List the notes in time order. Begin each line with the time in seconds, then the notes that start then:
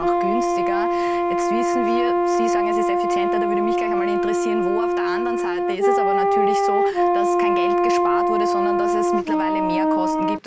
0.00 F4
5.77 G4
6.91 F4
9.23 D#4